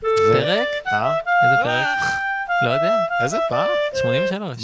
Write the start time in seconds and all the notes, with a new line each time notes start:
0.02 A4
0.41 D5
0.84 F#5
1.02 E5
1.25 F5
1.65 G5
2.47 F5
2.68 E5
3.09 F5
3.30 E5
3.50 D5
3.92 C5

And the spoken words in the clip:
ו- פרק? אה? איזה פרק? לא יודע. איזה? מה? 83.